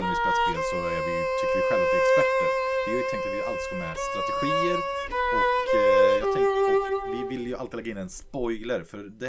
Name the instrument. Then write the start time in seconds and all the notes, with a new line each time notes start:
violin
0.00 A#4
0.55 C5
3.94 C#5
5.11 B4
5.66 C5
6.20 G4